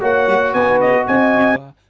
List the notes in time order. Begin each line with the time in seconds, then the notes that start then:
0.00 A#3 F#4 C#5 F#5
0.53 B3 B4 G#5
0.80 D#5
1.06 C4 D#5 G#5